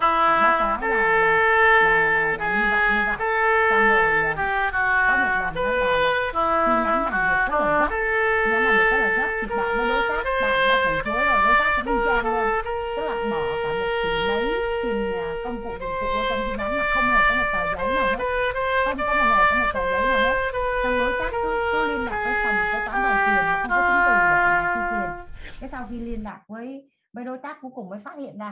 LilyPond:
\new Staff \with { instrumentName = "oboe" } { \time 4/4 \tempo 4 = 76 e'4 a'2 gis'4 | a'4. g'8 fis'4 b'4 | e'4 fis'8 d'8 a'2 | ais'4 c''4 d''4 ais'8 a'8 |
ais'1 | c''4 d''4. c''8 b'8 c''8 | d''4 c''4 b'4 ais'4 | gis'4 g'4 f'2 | }